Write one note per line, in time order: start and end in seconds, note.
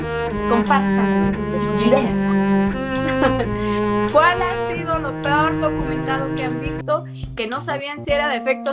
0.00 0.31 A#3
0.31 0.64 G#3
0.64 1.33 G3
1.35 2.04 G#3
2.04 2.72 G3
2.72 3.40 C4
3.44 4.11 G#3
4.11 4.75 A#3
4.75 6.80 D#3